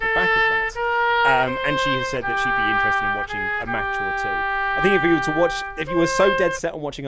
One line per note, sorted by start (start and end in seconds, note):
0.00 0.71 A4
0.75 1.46 A#4
1.46 2.19 C5
2.22 3.28 G4
3.28 3.64 G#4
3.66 5.85 G4
5.87 6.60 C5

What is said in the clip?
the back of that. Um, and she has said that she'd be interested in watching a match or two. I think if you were to watch, if you were so dead set on watching